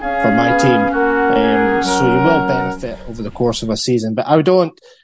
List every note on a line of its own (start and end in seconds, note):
0.00 0.45 C#4
0.00 2.80 C#4
0.00 0.91 G#4
0.00 0.93 F5
0.45 0.91 B3
0.91 1.83 A#3
0.91 1.37 F#4
0.91 2.77 F#5
1.42 1.86 G#4
1.83 2.75 F#3
1.83 2.78 A#4